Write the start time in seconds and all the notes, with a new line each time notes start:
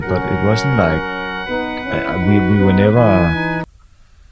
0.00 F#3 C#4 A#4 F#5
1.45 B3 D#4 B4
1.84 C#4 E4
2.21 D#4 F#4
2.57 B3 D#4
2.91 E3 E4 G#5
3.31 D#4